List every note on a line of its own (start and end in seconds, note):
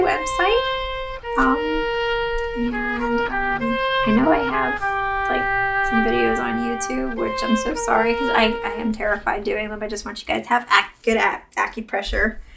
0.00 1.19 C5
1.23 2.71 A#4
2.71 2.99 G#4
2.99 3.29 A#4
3.30 3.59 G4
3.59 4.19 C5
4.22 4.51 A#4
4.52 4.80 G#4
4.80 7.16 G4
7.16 7.74 C5
7.74 8.93 A#4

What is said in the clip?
my website. Um, and um, I know I have like some videos on YouTube, which I'm so sorry because I I am terrified doing them. I just want you guys to have ac- good ac- acupressure